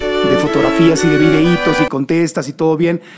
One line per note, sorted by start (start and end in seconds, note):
0.00 0.48 D4
0.00 0.43 F#4
0.00 1.14 A4
0.00 0.45 D5
0.45 0.97 C#4
0.45 0.94 E4
0.45 0.93 E5
0.94 1.20 D4
0.94 1.42 F#4
0.94 1.42 F#5
1.19 1.42 C#4
1.19 1.88 D5
1.42 1.88 B3
1.42 1.88 B4
1.42 1.88 G5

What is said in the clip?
de fotografías y de videitos y contestas y todo bien,